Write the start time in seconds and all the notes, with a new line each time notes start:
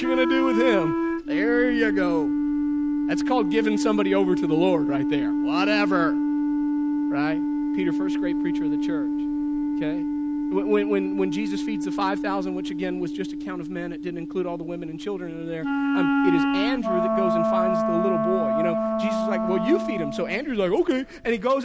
0.00 E4
1.22 D4
15.61 C#4
16.81 A3